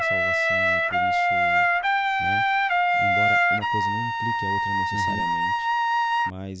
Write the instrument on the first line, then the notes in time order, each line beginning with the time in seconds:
trumpet
0.00 E5
0.92 F5
1.82 G5
2.69 F5
3.61 A#5